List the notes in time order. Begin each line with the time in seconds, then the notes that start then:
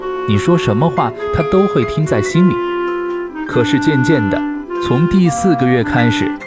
0.00 F#4
1.16 G#4
2.03 F#4
2.31 F4
3.31 D#4
3.50 D4
4.66 F4
5.22 A#3
5.80 D4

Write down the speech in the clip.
你说什么话，他都会听在心里。可是渐渐的，从第四个月开始，